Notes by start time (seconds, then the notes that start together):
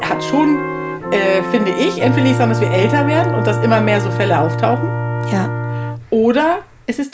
0.00 D#3 D#4 F#4 C5
0.50 C#4
1.01 F3 C4 F4 A4
1.98 A#2 D4 A#4